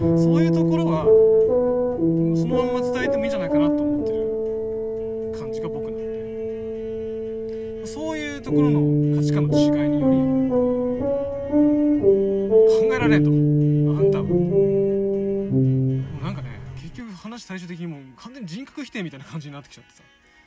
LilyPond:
\new Staff \with { instrumentName = "tuba" } { \time 4/4 \tempo 4 = 120 e2 a4 b4 | e4 b4 cis'4 d'4 | a1~ | a1~ |
a4 d2 d'4 | c'4 b4 cis'4 d'4 | g4 a4 d2 | g8 f8 g2 c4 | }